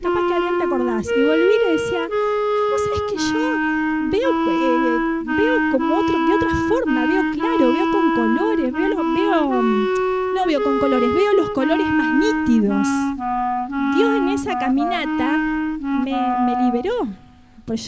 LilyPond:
\new Staff \with { instrumentName = "clarinet" } { \time 4/4 \tempo 4 = 114 f'2 ais'2 | gis'2 dis'2 | e'2 dis'4 e'4~ | e'4 dis'4 e'2~ |
e'8 dis'8 e'4 fis'2 | gis'2 dis'2 | cis'4 b4 cis'4. b8 | ais8 dis'4. cis'8 b4. | }